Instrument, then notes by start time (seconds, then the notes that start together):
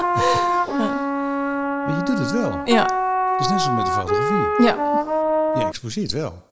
trombone
0.00 F4
0.69 C#4
2.70 F#4
4.07 G#4
4.75 D4
5.05 D#4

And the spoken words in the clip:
ja. Maar je doet het wel. ja, Dus net zoals met de fotografie. ja. Je exposeert wel.